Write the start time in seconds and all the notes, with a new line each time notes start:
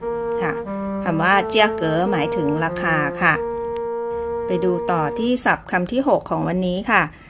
0.00 A#3
0.64 G3
1.30 A3
2.03 A#3
2.65 F3
3.32 A#3